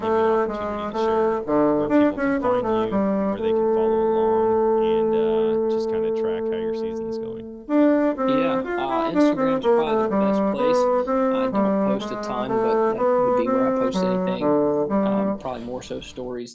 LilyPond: \new Staff \with { instrumentName = "bassoon" } { \time 4/4 \tempo 4 = 125 a4 gis4 a4 d4 | d'8 cis'8 b8 a8 g4 a4~ | a1~ | a1 |
d'4 c'4 f'8 e'8 d'8 c'8 | ais8 a8 g4 b4 c'4 | g4 gis4 a4 b4 | c'4 fis4 d4 g4 | }